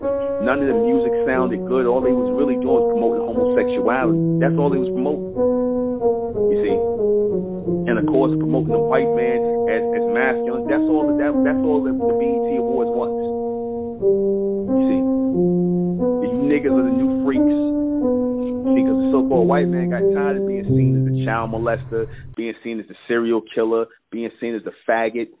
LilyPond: \new Staff \with { instrumentName = "tuba" } { \time 4/4 \tempo 4 = 90 cis'4 ais4 fis4 b4 | ais4 b4 e4 fis4 | b4 ais8 gis8 ais8 gis8 fis8 f8 | dis4 ais2. |
dis'8 d'8 c'4 ais2~ | ais4 g4 c'4 f4 | b4 c'4 d'4 b4 | c'4 f4 g4 c4 | }